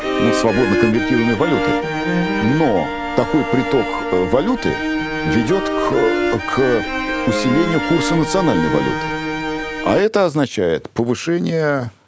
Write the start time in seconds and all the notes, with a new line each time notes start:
0.00 C4 D#4 G4 D#5
0.48 D4 F4 A#4 G#5
0.71 F4
0.92 D#4 A#4 G5
1.37 A#3 D4 F5
1.81 D#3 D#4 G5
2.05 F3
2.25 G3
2.52 D#3
2.73 A#3 D4 F5
4.54 D#4 G5
4.99 D#3
5.45 D#4 G4 D#5
5.93 D4 F4 F5
6.37 D#4 G5
6.58 D4
6.85 C4 C5
7.09 A#3
7.28 G#3 F5
7.74 A#3 D4 A#4
8.20 D#3 D#4 G5
9.58 D#4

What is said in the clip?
ну, свободно конвертируемой валюты. Но такой приток э, валюты– ведет к, к усилению курса национальной валюты. А это означает повышение